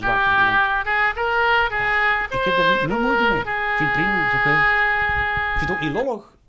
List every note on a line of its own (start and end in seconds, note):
0.01 0.85 G4
0.85 1.14 G#4
1.15 1.70 A#4
1.70 2.28 G#4
2.31 2.88 C5
2.89 3.45 A#4
3.45 6.04 G#4